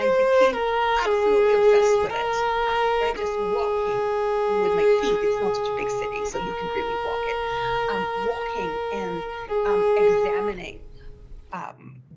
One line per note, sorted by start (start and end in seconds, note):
0.00 0.52 C5
0.52 1.04 A#4
1.04 2.09 G#4
2.09 3.14 A#4
3.15 6.31 G#4
6.32 9.47 A#4
9.47 10.53 G#4